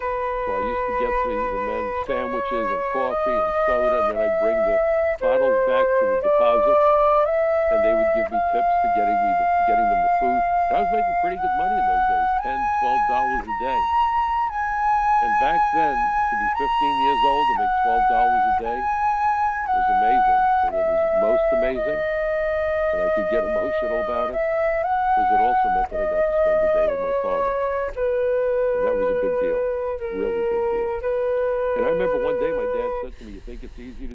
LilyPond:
\new Staff \with { instrumentName = "flute" } { \time 4/4 \tempo 4 = 58 b'2 cis''4 dis''4 | e''4 c''4 d''4 e''4 | f''2. fis''4 | gis''4 ais''4 gis''2 |
ais''4 fis''4 gis''4 fis''4 | e''4 dis''2~ dis''8 e''8 | fis''4 dis''4 cis''4 b'4~ | b'4 ais'4 b'2 | }